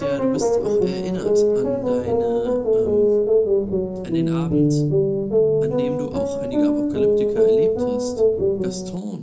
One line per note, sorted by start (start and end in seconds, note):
0.00 0.18 C#4
0.18 0.38 C4
0.40 0.60 A#3
0.63 0.80 G#3
0.80 1.21 F#3
1.24 1.63 G#3
1.63 1.83 C#4
1.83 2.03 B3
2.06 2.45 A#3
2.45 2.64 B3
2.64 2.85 A3
2.85 3.26 G#3
3.26 3.45 A3
3.45 3.65 G3
3.71 4.08 F#3
4.08 4.49 E3
4.50 4.90 D3
4.90 5.31 G3
5.31 5.70 A3
5.70 6.11 B3
6.13 6.53 C#4
6.53 6.93 D4
6.94 7.35 G#3
7.35 7.76 A3
7.76 8.16 B3
8.16 8.37 A3
8.39 8.58 G3
8.58 8.97 F#3